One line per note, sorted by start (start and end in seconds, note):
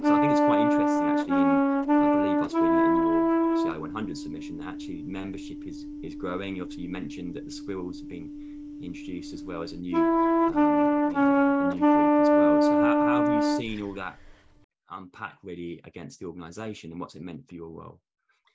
0.00 1.24 D4
1.26 1.84 C#4
1.84 2.46 D4
2.49 3.72 E4
3.72 9.89 D4
9.89 10.51 E4
10.51 11.12 D4
11.12 11.74 C#4
11.78 13.63 D4